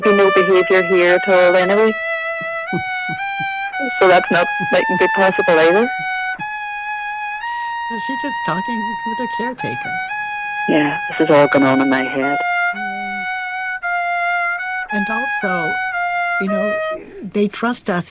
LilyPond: \new Staff \with { instrumentName = "trumpet" } { \time 4/4 \tempo 4 = 113 d''4 e''4 fis''4 e''4~ | e''4 fis''4 g''4 fis''4 | gis''4 a''4 gis''4 fis''4 | gis''2 ais''2~ |
ais''2 gis''8 fis''8 gis''4~ | gis''4 fis''2 f''4 | fis''2 f''4. fis''8 | gis''4 fis''4 f''4 dis''4 | }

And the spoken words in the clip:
be no behaviour here at all anyway. so that's not mightn't be possible either. She's just talking with her caretaker. Yeah, this is all going on in my head. Yeah. And also, you know, they trust us